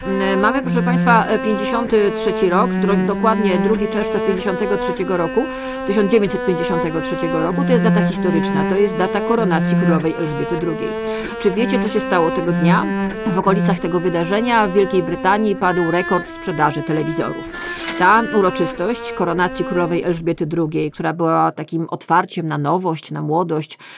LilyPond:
\new Staff \with { instrumentName = "cello" } { \time 4/4 \tempo 4 = 96 c'4 f4 c'4 a4 | fis4 g4 a4 b4 | c'2 b4 c'4 | f4 g4 a4 f4 |
ais4 a4 ais8 g8 c'4 | f8 g8 a8 f8 c'2~ | c'4 f'4 e'2 | f'8 e'8 d'8 c'8 ais4 c'4 | }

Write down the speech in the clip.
E, mamy, proszę Państwa, 53 rok, dokładnie 2 czerwca 53 roku, 1953 roku, to jest data historyczna, to jest data koronacji królowej Elżbiety II. Czy wiecie, co się stało tego dnia? W okolicach tego wydarzenia w Wielkiej Brytanii padł rekord sprzedaży telewizorów. Ta uroczystość koronacji królowej Elżbiety II, która była takim otwarciem na nowość, na młodość,